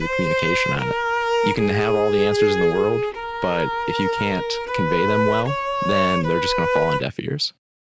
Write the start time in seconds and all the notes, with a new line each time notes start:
0.00 C5
0.78 A#4
1.57 G#4
3.14 A#4
4.66 B4
5.46 C#5
6.23 B4